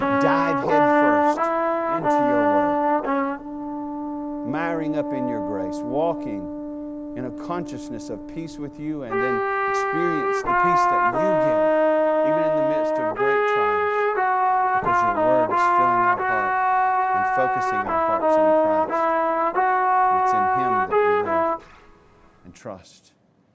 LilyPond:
\new Staff \with { instrumentName = "trombone" } { \time 4/4 \tempo 4 = 89 cis'4 d'4 e'4 d'4~ | d'8 cis'8 d'2.~ | d'1~ | d'4. g'2 f'8~ |
f'8 dis'2. gis'8~ | gis'4 fis'4 f'8 dis'8 f'4 | fis'2~ fis'8 e'8 dis'4 | e'4 fis'2 gis'8 e'8 | }